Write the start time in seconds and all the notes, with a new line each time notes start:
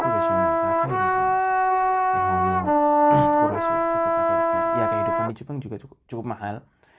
0.00 E4
0.89 F#4
2.64 D4
3.53 E4